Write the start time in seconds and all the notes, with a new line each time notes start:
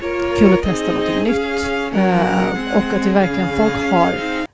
0.00 A#3 F4 A#4 C#5
0.62 C4 D#4 G#4 D#5
1.26 C#4 F5
1.92 F#3 A#4 F#5
2.53 G#3 C4 G#4
3.19 C#3 C#4 F5
3.82 C#4
4.15 C4 D#4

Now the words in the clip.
kul att testa någonting nytt. Eh, och att vi verkligen, folk har